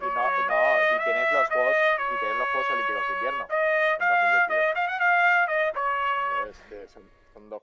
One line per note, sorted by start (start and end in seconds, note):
0.00 0.49 C#5
0.49 0.99 D#5
0.99 1.49 E5
1.50 1.98 D#5
1.98 3.48 C#5
3.49 3.99 D#5
4.00 4.49 F5
4.49 4.74 D#5
4.75 4.87 F5
4.87 4.99 F#5
4.99 5.47 F5
5.47 5.72 D#5
5.75 6.50 C#5